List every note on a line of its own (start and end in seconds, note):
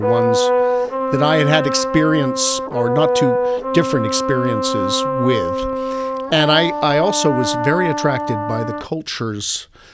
0.01 0.88 B3
0.88 2.70 C4
2.73 3.61 B3
3.61 6.33 C4
6.34 8.84 D4